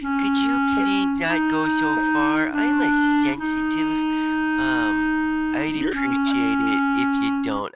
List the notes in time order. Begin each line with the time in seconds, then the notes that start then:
0.00 C#4
1.25 D#4
2.51 D4
3.37 D#4
5.92 C#4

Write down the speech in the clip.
Could you please not go so far? I'm a sensitive. Um, I'd You're- appreciate it if you don't.